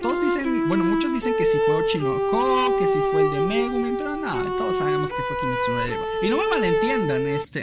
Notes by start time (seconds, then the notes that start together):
0.00 F4
0.44 E4
1.21 A4
1.99 G4
4.32 F#4
5.10 B4
5.89 A4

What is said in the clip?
Todos dicen, bueno, muchos dicen que si fue Ochinoko, que si fue el de Megumin, pero nada, todos sabemos que fue Kimetsu no Yaiba. Y no me malentiendan, este,